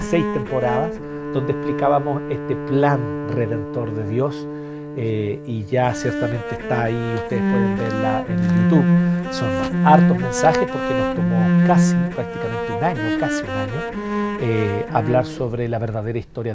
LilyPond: \new Staff \with { instrumentName = "cello" } { \time 4/4 \tempo 4 = 125 gis4 a4 d2~ | d1~ | d1~ | d16 d'4 ais8 a8 ais4 g8.~ |
g16 c'4 f2 c'8.~ | c'16 f4 b4 c'4 f8.~ | f4~ f16 ais4.~ ais16 dis'8 d'8 | c'8 ais8 gis4 ais4 dis4 | }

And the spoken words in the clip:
seis temporadas, donde explicábamos este plan redentor de Dios eh, y ya ciertamente está ahí, ustedes pueden verla en el YouTube. Son hartos mensajes porque nos tomó casi, prácticamente un año, casi un año, eh, hablar sobre la verdadera historia